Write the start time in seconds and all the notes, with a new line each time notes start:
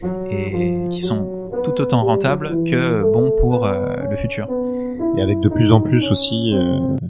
0.02 F#3
0.53 F3
1.01 F#3
1.52 B3
2.00 G3
2.26 F#3
2.48 E3
2.99 A3
3.50 B3
3.99 C#4
4.48 B3
4.99 E4
5.50 D#4
6.00 C#4
6.51 C4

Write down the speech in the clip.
et qui sont tout autant rentables que bons pour le futur. Et avec de plus en plus aussi